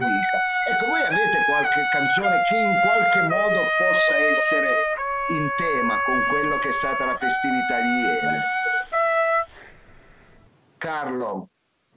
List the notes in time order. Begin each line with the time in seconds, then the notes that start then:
0.00 F#5
1.11 G#5
1.64 F#5
2.22 F5
3.29 D#5
4.97 C#5
7.20 F#5
8.91 E5